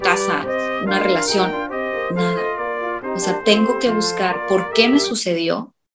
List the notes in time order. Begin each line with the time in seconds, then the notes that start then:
0.00 G3 G4 B4 D5
0.43 C4 C5 D#5
0.83 D4 F4 A#4 F5
1.27 D#4 G5
1.50 D4 F4
1.67 C4 G4 C5 D#5
1.93 A#3
2.15 A3 F4 F5
2.36 D#5
2.57 A#3 A#4 D5
2.81 F4
3.01 C4 D#4 G4 C5
3.21 A#3 D4
3.42 A3 C4 F4
3.64 G4
3.85 F3 F4 A4
4.27 A#3 A#4 D5
4.70 A3 G4 E5
4.93 G3
5.04 G5